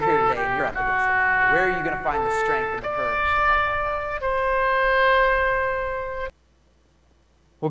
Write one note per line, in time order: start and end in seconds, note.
0.00 0.35 A4
0.35 0.70 G4
0.74 2.11 F#4
2.11 2.81 A4
2.82 4.21 D5
4.21 6.30 C5